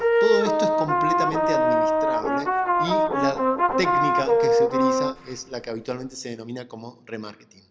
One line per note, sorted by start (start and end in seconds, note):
0.00 0.45 A#4
0.45 0.88 D#4
0.88 1.32 F4
1.34 2.23 D#4
2.25 2.45 C#4
2.45 2.66 F#4
2.66 2.88 F4
2.88 3.10 D#4
3.12 3.34 C#4
3.37 3.58 C4
3.58 3.69 F4
3.71 3.82 C4
3.83 4.25 F4
4.25 4.69 A#3
4.70 5.14 C4